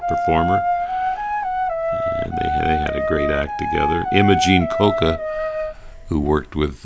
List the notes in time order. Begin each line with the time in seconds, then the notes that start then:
0.00 F5
0.86 F#5
1.15 G#5
1.43 F#5
1.69 E5
2.29 F#5
2.86 D#5
3.45 G#5
4.03 F#5
4.59 E5
5.17 D#5